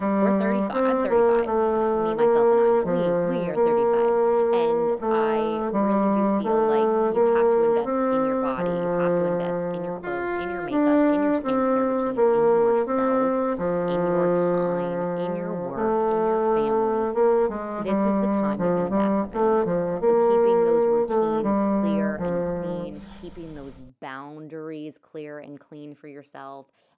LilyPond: \new Staff \with { instrumentName = "bassoon" } { \time 4/4 \tempo 4 = 84 g4 c'8 ais8 a4 ais4 | f4 ais2 a4 | g4 a4 ais4 c'4 | f2 f'4 d'4 |
c'4 ais4 c'4 f4~ | f2 a2 | ais8 gis8 g4 f8 g8 a8 f8 | ais4. a8 g4 f4 | }